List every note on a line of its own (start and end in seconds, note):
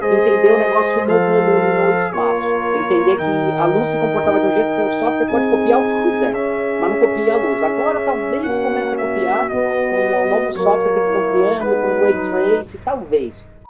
0.00 1.06 G#3
0.00 1.05 G#4
0.00 2.12 C5
0.00 1.06 D#5
1.07 2.12 F3
1.07 2.13 A4
1.07 2.12 F5
2.12 3.17 A#3
2.12 3.17 F4
2.12 5.28 A#4
2.12 3.18 C#5
3.17 4.23 D#3
3.17 6.33 D#4
3.17 5.28 G5
4.23 5.28 D#4
5.28 6.31 C4
5.28 8.44 G#4
5.28 6.33 G#5
6.31 8.42 C#4
6.31 9.50 C#4
6.31 8.43 E5
8.43 9.50 A#3
8.43 11.04 F#4
8.43 8.95 F#5
8.97 9.49 E5
9.49 10.53 B3
9.49 10.55 B3
9.49 10.54 D#5
10.53 11.60 F#3
10.53 11.59 A#3
10.53 11.60 C#5
11.04 11.57 E4
11.60 12.10 G#3
11.60 12.13 B3
11.60 12.66 D#4
11.60 12.65 B4
12.10 12.62 F#3
12.10 12.65 D#4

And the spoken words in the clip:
entender o negócio no volume, no espaço, entender que a luz se comportava de um jeito que o software pode copiar o que quiser, mas não copia a luz. Agora talvez comece a copiar com o novo software que eles estão criando, com o Ray Trace, talvez.